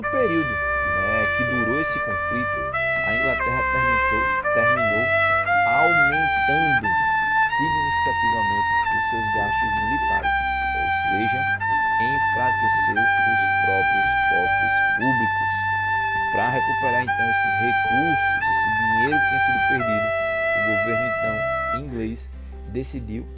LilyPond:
\new Staff \with { instrumentName = "trumpet" } { \time 4/4 \tempo 4 = 88 d''1 | e''4 c''4. d''8 e''4 | f''4 g''4 a''4 ais''4~ | ais''4 a''2 g''4~ |
g''4 a''2 g''4~ | g''2 a''2~ | a''4 g''2 a''4 | g''4 e''2. | }